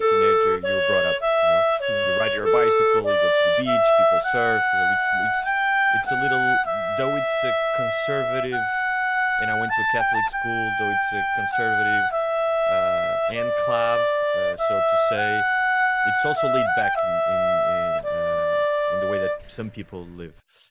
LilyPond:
\new Staff \with { instrumentName = "clarinet" } { \time 4/4 \tempo 4 = 99 a'4 cis''4 e''4 cis''4 | a'4 d''4 e''4 fis''4~ | fis''4 g''4 fis''4 e''4~ | e''2 fis''2 |
a''8 g''16 a''16 g''2 fis''4 | e''2 d''2 | e''4 fis''2 e''8 fis''16 g''16 | e''4.~ e''16 d''2~ d''16 | }